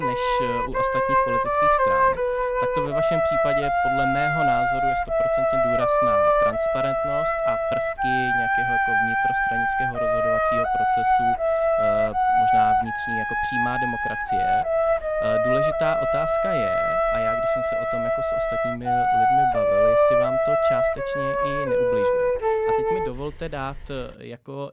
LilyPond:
\new Staff \with { instrumentName = "flute" } { \time 4/4 \tempo 4 = 83 b'4 c''4 d''8 c''8 b'4 | e''4 f''2 e''4 | d''4 e''2 g''4~ | g''4.~ g''16 dis''4 fis''4 e''16~ |
e''8. fis''4 gis''2 fis''16~ | fis''16 e''8 dis''4 e''2~ e''16~ | e''2 fis''4 d''4 | e''4 cis''4 b'4 a'4 | }